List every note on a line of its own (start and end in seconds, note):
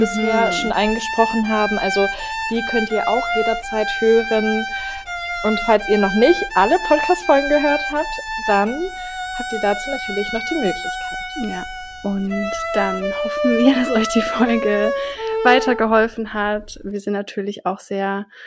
0.00 0.72 F5
0.73 1.44 A5
1.44 2.16 G5
2.18 2.54 A5
2.54 2.89 G5
2.89 3.61 F5
3.62 5.05 G5
5.05 5.78 F5
5.79 6.50 G5
6.50 7.21 A5
7.21 7.94 G5
7.96 8.65 A5
8.65 12.27 F#5
12.30 13.01 E5
13.01 13.72 D5
13.72 14.44 E5
14.44 15.15 C#5
15.15 15.88 A4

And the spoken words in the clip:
bisher schon eingesprochen haben. Also die könnt ihr auch jederzeit hören. Und falls ihr noch nicht alle Podcast-Folgen gehört habt, dann habt ihr dazu natürlich noch die Möglichkeit. Ja. Und dann hoffen wir, dass euch die Folge weitergeholfen hat. Wir sind natürlich auch sehr